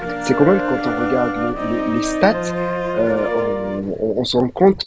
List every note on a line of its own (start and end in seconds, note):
0.00 0.77 A#3
0.00 1.55 D4
0.00 0.38 A#4
0.00 1.52 F5
0.38 0.76 C5
0.77 1.54 B3
0.77 2.29 D5
1.53 2.29 C4
1.53 2.29 D#4
1.53 3.05 D#5
2.29 3.05 F3
2.29 3.81 F4
2.29 3.04 C5
3.04 3.83 A#3
3.04 3.80 A#4
3.04 3.82 D5